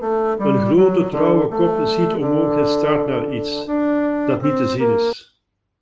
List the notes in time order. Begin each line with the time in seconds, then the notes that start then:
0.00 A3
0.38 G3
0.75 F#3
1.11 D3
1.50 A3
2.19 D3
3.66 D4
4.41 C4
4.78 A#3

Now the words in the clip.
Een grote trouwe kop ziet omhoog en staart naar iets dat niet te zien is,